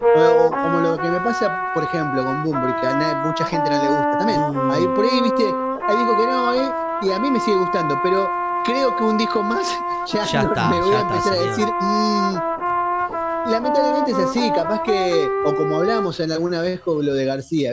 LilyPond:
\new Staff \with { instrumentName = "trombone" } { \time 4/4 \tempo 4 = 119 ais4 cis'4 fis'2~ | fis'4 e'2 d'4~ | d'4 c'2~ c'8 f'8~ | f'4 e'4 f'2~ |
f'1 | e'4 f'4. g'8 f'4~ | f'8 e'8 f'4 e'4 d'4 | c'8 d'8 e'8 fis'8 g'2 | }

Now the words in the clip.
O, o como lo que me pasa, por ejemplo, con Bumburi, que a nadie- mucha gente no le gusta también. Mm. Ahí por ahí, viste, ahí dijo que no, eh, y a mí me sigue gustando, pero creo que un disco más ya, Ya no- está, me voy a está, empezar a decir, mm, lamentablemente es así, capaz que, o como hablamos en alguna vez con lo de García,